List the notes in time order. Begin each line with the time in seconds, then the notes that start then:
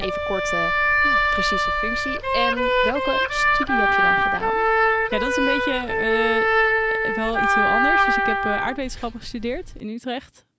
0.00 D5
2.22 C5
2.56 B4
2.94 C5
3.28 D5
3.67 G4
4.40 A4
5.10 B4
5.87 A4
7.33 G4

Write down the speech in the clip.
even kort Ja. precieze functie. En welke studie heb je dan gedaan? Ja, dat is een beetje eh, wel iets heel anders. Dus ik heb eh, aardwetenschappen gestudeerd in Utrecht.